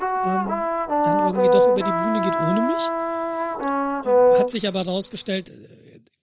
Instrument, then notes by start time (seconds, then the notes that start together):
trombone
0.00 F#4
0.47 E4
0.88 D4
1.35 B3
1.80 E4
3.60 C#4
4.03 B3